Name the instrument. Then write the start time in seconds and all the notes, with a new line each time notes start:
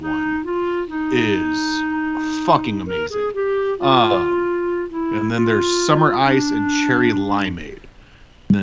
clarinet
0.00 D#4
0.43 F4
0.87 D#4
2.86 A#4
3.10 G#4
3.34 G4
3.78 F4
4.89 E4
5.33 F4
6.22 D4